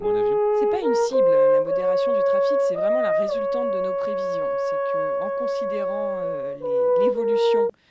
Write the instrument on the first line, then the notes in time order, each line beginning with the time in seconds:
horn
0.00 G#4
0.82 A#4
1.11 C5
1.65 C#5
2.75 D#5
3.29 C#5
6.60 B4
7.15 A#4